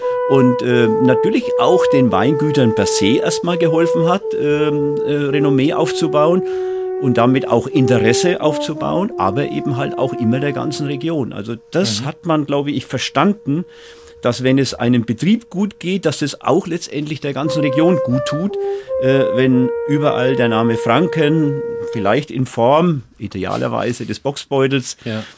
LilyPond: \new Staff \with { instrumentName = "horn" } { \time 4/4 \tempo 4 = 86 b'4 a'4 b'4 a'4~ | a'4 b'4 a'4. g'8 | fis'2. g'4 | d'8 dis'8 f'2. |
ais'1~ | ais'1~ | ais'4 c''4 d''8 g'8 c''4 | ais'1 | }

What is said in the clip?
und äh, natürlich auch den Weingütern per se erstmal geholfen hat, ähm, äh, Renommee aufzubauen und damit auch Interesse aufzubauen, aber eben halt auch immer der ganzen Region. Also das mhm. hat man, glaube ich, verstanden, dass wenn es einem Betrieb gut geht, dass es auch letztendlich der ganzen Region gut tut, äh, wenn überall der Name Franken, vielleicht in Form idealerweise des Boxbeutels, ja.